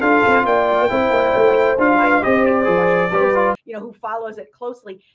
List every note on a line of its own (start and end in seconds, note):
0.00 0.23 D4
0.00 0.89 F4
0.00 0.44 A4
0.00 0.45 F5
0.26 0.45 C4
0.45 0.89 A#3
0.45 0.90 D5
0.45 1.78 G5
0.89 1.10 C4
0.89 1.77 E4
0.89 2.00 C5
1.10 1.32 A#3
1.35 1.77 A3
1.77 2.22 D4
1.77 2.22 F4
1.77 2.23 F5
2.00 2.22 B4
2.22 2.67 C4
2.22 2.64 G4
2.22 3.11 C5
2.22 2.45 D#5
2.45 3.55 D5
2.64 3.11 F3
2.64 3.08 G#4
3.11 3.55 G3
3.11 3.34 G4
3.11 3.55 B4
3.34 3.55 F4